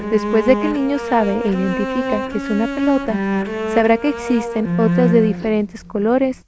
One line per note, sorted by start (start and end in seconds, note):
0.00 0.75 G#3
0.75 1.52 A#3
1.52 2.30 C4
2.30 3.08 C#4
3.09 3.46 G3
3.46 3.85 A3
3.86 4.63 A#3
4.63 5.41 F3